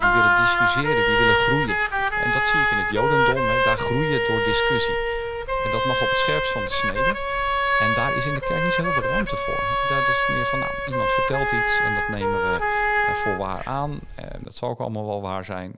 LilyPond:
\new Staff \with { instrumentName = "oboe" } { \time 4/4 \tempo 4 = 143 f'2 ais'2 | gis'8 g'8 gis'2 ais'4 | c''4 ais'2.~ | ais'4 c''2. |
cis''8 c''8 cis''2. | c''4 cis''8 c''8 cis''2~ | cis''2 c''4 gis'4~ | gis'4 ais'4 gis'2 | }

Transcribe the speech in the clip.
Die willen discussiëren, die willen groeien. En dat zie ik in het Jodendom, hè, daar groeien door discussie. En dat mag op het scherpst van de snede. En daar is in de kerk niet zo heel veel ruimte voor. Daar is meer van, nou, iemand vertelt iets en dat nemen we eh, voor waar aan. En dat zal ook allemaal wel waar zijn.